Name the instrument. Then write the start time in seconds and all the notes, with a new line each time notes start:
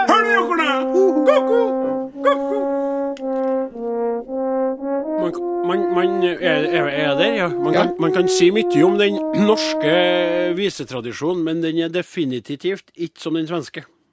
horn
0.00 A#3
0.54 C4
2.12 C#4
3.16 C4
3.71 A#3
4.26 C4
4.76 C#4
5.02 D#4
5.30 F4
6.40 C4
6.62 F4
6.88 C#4
7.46 F4
7.95 F#4
8.52 F4
9.01 D#4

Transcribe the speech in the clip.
Hør du, jokkorna? Ko-ko! Ko-ko! Man, man, man er, er der, ja. Man, Ja. Kan, man kan si mye om den norske visetradisjonen, men den er definitivt ikke som den svenske.